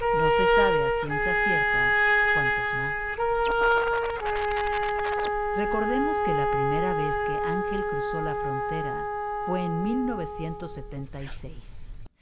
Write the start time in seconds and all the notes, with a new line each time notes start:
0.00 A#4
1.09 G#4
3.17 A#4
4.20 G#4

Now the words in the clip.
No se sabe a ciencia cierta cuántos más. Recordemos que la primera vez que Ángel cruzó la frontera fue en 1976